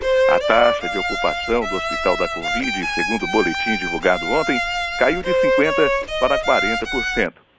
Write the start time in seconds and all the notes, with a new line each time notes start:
0.01 C5
0.40 D5
0.80 F5
1.61 E5
2.42 F5
2.62 G5
2.82 G#5
3.19 G5
4.02 F5
5.24 C5
5.63 C#5
6.08 D#5
6.43 F5
6.84 F#5